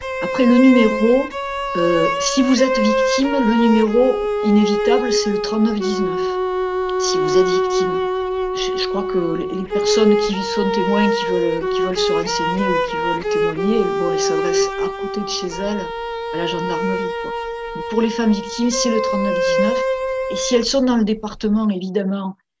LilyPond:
\new Staff \with { instrumentName = "violin" } { \time 4/4 \tempo 4 = 93 c''2 cis''2 | c''4 ais'4 gis'2~ | gis'4 fis'2.~ | fis'2. gis'4 |
ais'2 fis'8 gis'8 ais'8 b'8 | ais'8 gis'8 g'2. | ais'1~ | ais'4 c''2. | }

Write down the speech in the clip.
après le numéro, euh, si vous êtes victime, le numéro inévitable, c'est le 3919. Si vous êtes victime. Je, crois que les personnes qui sont témoins, qui veulent, qui veulent se renseigner ou qui veulent témoigner, bon, elles s'adressent à côté de chez elles à la gendarmerie. Quoi. Pour les femmes victimes, c'est le 3919. Et si elles sont dans le département, évidemment,